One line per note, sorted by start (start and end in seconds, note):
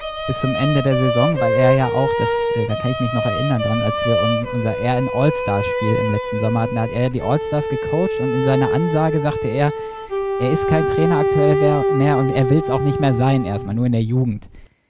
0.00 0.90 D#5
0.90 1.34 D5
1.35 1.79 C5
1.79 2.69 A#4
2.69 3.58 D#5
3.58 4.43 D5
4.43 7.12 B4
7.18 10.08 A4
10.08 13.66 G4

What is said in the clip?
bis zum Ende der Saison, weil er ja auch, das, äh, da kann ich mich noch erinnern dran, als wir un, unser er in All-Stars-Spiel im letzten Sommer hatten, da hat er die All-Stars gecoacht und in seiner Ansage sagte er, er ist kein Trainer aktuell mehr und er will es auch nicht mehr sein, erstmal nur in der Jugend.